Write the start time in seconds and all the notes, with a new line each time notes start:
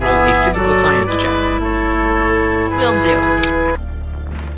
0.00 E3 B3 G#4 E5
0.52 F#3 F#4 A4 D5
1.06 G#3 E4 B4
1.59 A3 A4 C#5
2.70 E3 G#4 B4